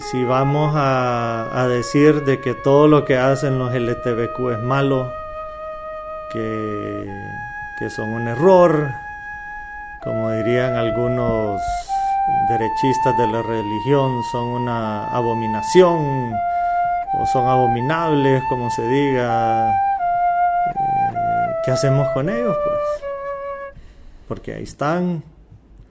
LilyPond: \new Staff \with { instrumentName = "flute" } { \time 4/4 \tempo 4 = 81 gis'4 cis''2. | dis''1~ | dis''4. gis''2~ gis''8~ | gis''4. e''2 f''8 |
g''4 a''4 ais''2 | a''2 f''4 g''4 | a''2 g''4 f''4 | g''8 f''8 e''4 d''4 cis''4 | }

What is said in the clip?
si, vamos a, a, decir de que todo lo que hacen los LTBQ es malo, que, que son un error, como dirían algunos derechistas de la religión, son una abominación o son abominables, como se diga, eh, ¿qué hacemos con ellos? Pues, porque ahí están.